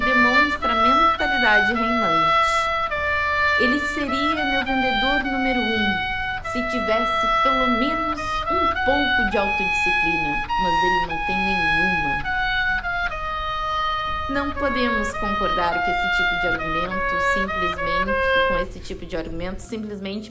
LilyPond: \new Staff \with { instrumentName = "oboe" } { \time 4/4 \tempo 4 = 103 d''4 e''4 fis''4 e''4~ | e''4 d''2 e''8 fis''8 | g''4 fis''2 e''4~ | e''2 dis''8 e''8 fis''4 |
gis''2 ais''4 gis''4~ | gis''4 fis''4 f''8 dis''4.~ | dis''4 cis''4 dis''4 f''4~ | f''8 dis''8 cis''4 dis''8 cis''8 c''4 | }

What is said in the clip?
demonstra mentalidade reinante. Ele seria meu vendedor número um se tivesse pelo menos um pouco de autodisciplina, mas ele não tem nenhuma. Não podemos concordar que esse tipo de argumento simplesmente com esse tipo de argumento simplesmente